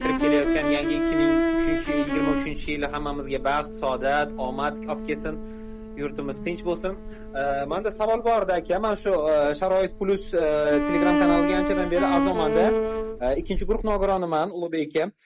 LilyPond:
\new Staff \with { instrumentName = "viola" } { \time 4/4 \tempo 4 = 146 c'8 d'8 e'8 d'8 e'2~ | e'8 d'8 cis'4 a2~ | a1~ | a1~ |
a1~ | a1~ | a2 d'2~ | d'4 cis'4 a2 | }